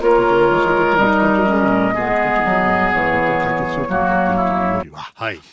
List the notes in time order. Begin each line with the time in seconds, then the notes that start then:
0.00 A#3 F4 A#4 C#5
0.50 G#3
0.96 G3 D#4 D#5
1.45 C#4
1.94 G#3 B3 G#4
2.44 F#3
2.92 E3 C#5
3.87 F#3 A#3 F#4
4.35 E4